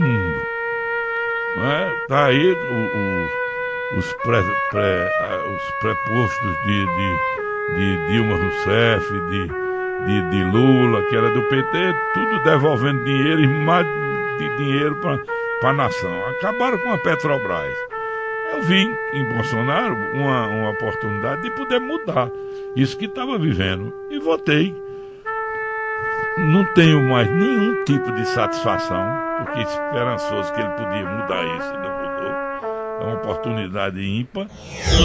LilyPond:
\new Staff \with { instrumentName = "trumpet" } { \time 4/4 \tempo 4 = 57 ais'2 b'2 | cis''8 dis''8 cis''4. c''8 gis'4~ | gis'4 fis'4 gis'4 a'4 | gis'2~ gis'8 ais'8 b'4~ |
b'4 a'2.~ | a'4 g'2. | a'4. g'4 fis'8 e'4 | d'4. cis'16 b16 cis'4 a4 | }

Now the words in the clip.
mundo. É? Tá aí o, o, os, pré, pré, os prepostos de, de, de Dilma Rousseff, de, de, de, Lula, que era do PT, tudo devolvendo dinheiro e mais de dinheiro para a nação. Acabaram com a Petrobras. Eu vi em Bolsonaro uma, uma oportunidade de poder mudar isso que estava vivendo. E votei. Não tenho mais nenhum tipo de satisfação, porque esperançoso que ele podia mudar isso e não mudou. É uma oportunidade ímpar.